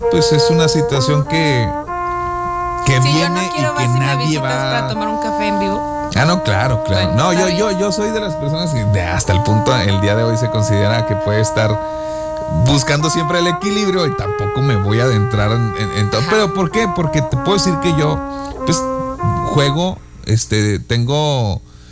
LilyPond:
\new Staff \with { instrumentName = "trombone" } { \time 4/4 \tempo 4 = 97 ais4. c'8 d'4 f'4~ | f'2. dis'4 | d'2 dis'2~ | dis'2. d'4 |
dis'1~ | dis'4 f'4 g'4 gis'4 | g'2. f'8 dis'8 | cis'2 c'4 f'4 | }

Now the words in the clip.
Pues es una situación que, que si viene yo no quiero y que si me visitas va... para tomar un café en vivo. Ah, no, claro, claro. Bueno, no, yo, bien. yo, yo soy de las personas que hasta el punto, el día de hoy se considera que puede estar buscando siempre el equilibrio y tampoco me voy a adentrar en, en todo. Pero ¿por qué? Porque te puedo decir que yo, pues, juego, este, tengo